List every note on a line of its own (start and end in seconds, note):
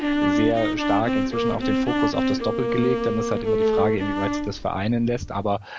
0.00 0.53 D4
0.56 0.77 D#4
0.77 1.03 D4
1.04 1.30 C4
1.32 1.59 A#3
1.60 1.86 C4
1.86 2.13 D4
2.13 2.39 C4
2.40 3.44 A#3
3.44 3.97 A3
3.99 4.52 D4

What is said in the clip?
sehr stark inzwischen auch den Fokus auf das Doppel gelegt. Dann ist halt immer die Frage, inwieweit sich das vereinen lässt. Aber